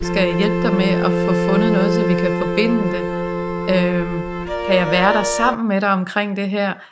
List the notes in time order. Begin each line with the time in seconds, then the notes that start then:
0.00 F3 F4 A4 C5
4.44 A#3 A#4 D5